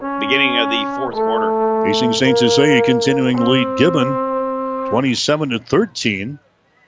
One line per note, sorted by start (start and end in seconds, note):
0.00 1.11 C#4
1.12 2.22 A3
2.22 3.33 A#3
3.34 5.01 C4